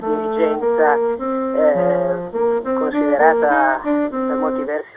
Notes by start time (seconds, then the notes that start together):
0.00 A3
0.60 A#3
1.18 C4
1.74 F3
2.31 A#3
2.64 C4
2.91 D4
3.18 A#3
3.49 D#4
3.83 D4
4.10 C4